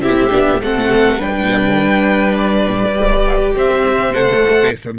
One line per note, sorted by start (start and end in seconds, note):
0.00 0.29 C4
0.00 0.29 E4
0.00 0.61 G4
0.00 0.60 E5
0.29 0.60 B3
0.29 0.59 D4
0.60 1.19 A3
0.60 1.19 C4
0.60 1.18 A4
0.60 1.21 F#5
1.18 3.54 G3
1.18 2.94 D4
1.18 3.53 B4
1.18 2.35 G5
2.35 3.53 D5
2.94 4.12 G4
3.55 4.13 C4
3.55 4.71 C5
3.55 4.14 E5
4.13 4.71 A3
4.13 4.71 A4
4.13 4.71 F#5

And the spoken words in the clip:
les había prometido que haríamos un sorteo aparte, porque efectivamente protestan,